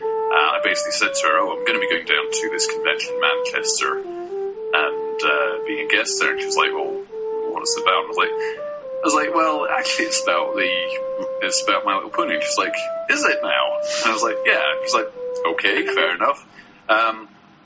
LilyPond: \new Staff \with { instrumentName = "horn" } { \time 4/4 \tempo 4 = 119 a'4 d''4 cis''4 b'4 | a'2 b'4 a'8 g'8 | f'8 g'8 a'2. | g'2 a'4 ais'4 |
a'4 d''8 c''2~ c''8~ | c''1 | d''4 e''4 d''2 | c''2 b'4 g'4 | }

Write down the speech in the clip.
Uh, I basically said to her, "Oh, I'm going to be going down to this convention in Manchester." and uh, being a guest there. And she was like, "Well, what is it about?" And I was like, "I was like, well, actually, it's about the it's about My Little Pony." She's like, "Is it now?" And I was like, "Yeah." She's like, "Okay, fair enough." Um,